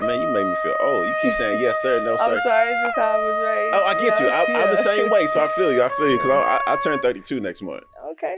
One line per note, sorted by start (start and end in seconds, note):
0.00 2.35 D#5
2.35 2.94 F5
2.94 5.88 D#5
5.88 7.06 C#5